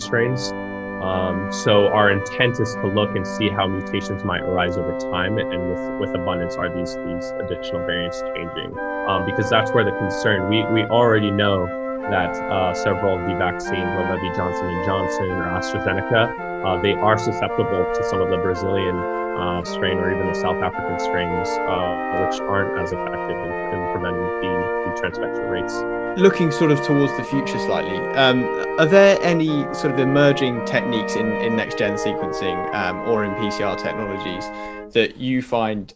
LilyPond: <<
  \new Staff \with { instrumentName = "trumpet" } { \time 4/4 \tempo 4 = 55 d''1 | e''1 | g''4. f''8 e''4 f''4~ | f''8 g''8 a''4 g''4 f''4~ |
f''2 dis''4 f''4 | dis''8 d''8 dis''4 d''4 ais'4 | d''4 dis''2 d''4 | dis''4. cis''8 c''2 | }
  \new Staff \with { instrumentName = "flute" } { \time 4/4 g'1~ | g'1~ | g'2. a'4~ | a'8 ais'8 c''4. ais'8 a'4 |
d''4 c''4 ais'4 a'4 | g'8 ais'4 a'8 ais'4 f'4 | ais'2. gis'4 | ais'4 gis'8 g'8 gis'2 | }
  \new Staff \with { instrumentName = "horn" } { \time 4/4 b1 | c'1 | d'8 c'8 d'4 c'2 | f'4 c'8 d'8 e'4 f'4 |
ais'4 f'4 g'4 c'8 d'8 | dis'8 g'8 f'2 d'4 | f'4 g'2 f'4 | ais4 dis'2. | }
  \new Staff \with { instrumentName = "bassoon" } { \time 4/4 g,4 g8 a8 b8 g4. | c2. c'4 | b2 c'4 a4 | f8 g8 a8 ais8 c'4 f4 |
ais4 a4 g4 a8 ais8 | c'4 f4 ais4 ais,4 | ais8 gis8 g8 f8 dis4 f4 | g4 dis4 gis2 | }
>>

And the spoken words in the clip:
strains um, so our intent is to look and see how mutations might arise over time and with with abundance are these these additional variants changing um, because that's where the concern we we already know that uh, several of the vaccines whether it be johnson and johnson or astrazeneca uh, they are susceptible to some of the Brazilian uh, strain or even the South African strains, uh, which aren't as effective in, in preventing the, the transfection rates. Looking sort of towards the future slightly, um, are there any sort of emerging techniques in, in next gen sequencing um, or in PCR technologies that you find